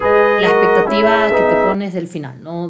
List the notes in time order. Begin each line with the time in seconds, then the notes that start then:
0.00 G#3 G#4 B4 D#5
0.44 F#4 A#4
0.86 C#4 E4 G#4 E5
1.30 B3 D#4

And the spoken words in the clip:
la expectativa que te pones del final, ¿no?